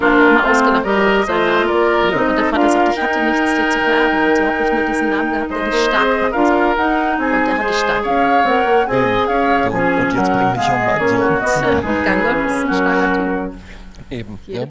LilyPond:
<<
  \new Staff \with { instrumentName = "flute" } { \time 4/4 \tempo 4 = 142 ais'4 c''4 dis''2 | d''4 dis''4 f''4 g''4~ | g''1~ | g''4 dis''2 f''4 |
fis''4 gis''2 f''4 | fis''4 gis''4 f''4 gis''4 | fis''4 f''8 dis''8 cis''4 dis''8 cis''8 | b'2 ais'2 | }
  \new Staff \with { instrumentName = "oboe" } { \time 4/4 f'2 ais'4 c''4 | ais'4. a'8 ais'2~ | ais'1~ | ais'4 c''2 ais'4~ |
ais'4 gis'4 c''4 cis''4~ | cis''4 dis''4 cis''4 gis'4 | ais'4 gis'4. fis'4. | gis'2 fis'2 | }
  \new Staff \with { instrumentName = "clarinet" } { \time 4/4 d'4 c'4 g'4 f'4~ | f'4 dis'4 f'4 dis'4~ | dis'1~ | dis'2 gis'4 f'4 |
dis'2 gis'2 | ais'4 gis'2 cis'4~ | cis'4 b4 cis'4 b8 cis'8 | dis'4 cis'2. | }
  \new Staff \with { instrumentName = "bassoon" } { \time 4/4 ais4 a4 g4 a4 | ais4 c'4 d'4 dis'4~ | dis'4 dis2.~ | dis4 gis8 ais8 c'4 d'4 |
dis'4 c'4 gis4 cis'4 | c'8 ais8 c'4 cis'4 f4 | fis4 gis4 ais4 b8 ais8 | gis8 fis8 e8 cis8 fis2 | }
>>